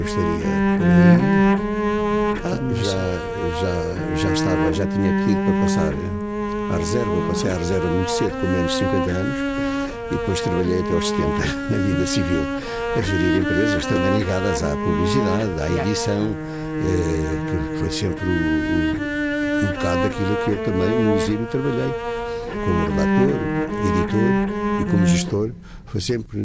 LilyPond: \new Staff \with { instrumentName = "cello" } { \time 4/4 \tempo 4 = 76 gis8 g8 f8 g8 gis4 ais4~ | ais4 dis4 g4. gis8~ | gis4. ais4 c'4 cis'8~ | cis'8 ais4 gis4 cis'4. |
ais8 dis'8 d'8 c'8 ais8 gis4 ais8~ | ais8 dis2~ dis8 dis'4 | d'4 c'8 ais8 a4 ais4~ | ais8 gis8 g8 dis8 gis8 g8 gis8 f8 | }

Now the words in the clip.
eu estaria? Por aí. Ah, já, já, já estava, já tinha pedido para passar à reserva. Uhum. Passei à reserva muito cedo, com menos de 50 anos, e depois trabalhei até aos 70 na vida civil, a gerir empresas também ligadas à publicidade, à edição, eh, que foi sempre o, o, um bocado daquilo que eu também no exílio trabalhei, como redator, editor e como gestor foi sempre